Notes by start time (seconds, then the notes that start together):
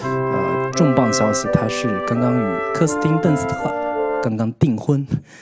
0.00 C3 E4 G4 C5
0.71 C4 G4 C5 E5
1.43 B3 D5
2.14 C#4 A4 E5
2.84 D4 F4 F5
3.23 C4 E4
3.57 A#3 D4 D5
3.92 A3 C5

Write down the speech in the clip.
呃重磅消息，他是刚刚与科斯汀·邓斯特刚刚订婚，